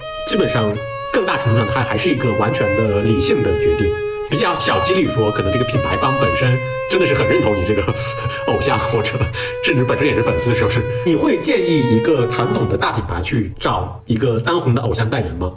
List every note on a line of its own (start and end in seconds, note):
0.00 0.71 D#5
0.75 2.16 C#5
2.16 2.86 C5
2.86 4.29 G#4
4.31 5.02 C#5
5.05 5.74 D#5
5.74 6.44 C#5
6.44 7.86 C5
7.89 9.31 C#5
9.33 11.45 B4
11.45 12.16 A#4
12.16 12.87 F#4